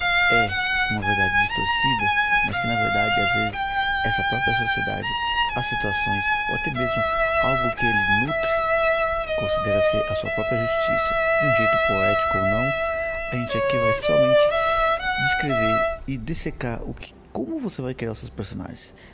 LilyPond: \new Staff \with { instrumentName = "violin" } { \time 4/4 \tempo 4 = 120 f''4 fis''4 gis''4 ais''4 | gis''4 f''2 g''4~ | g''2 ais''4 gis''4~ | gis''4. e''2 gis''8~ |
gis''8 e''2 dis''4.~ | dis''8 e''2.~ e''8~ | e''2. cis''4 | d''4 e''4 fis''4 e''4 | }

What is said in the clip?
é uma verdade distorcida, mas que na verdade às vezes essa própria sociedade, as situações ou até mesmo algo que ele nutre considera ser a sua própria justiça, de um jeito poético ou não, a gente aqui vai somente descrever e dissecar o que, como você vai criar os seus personagens.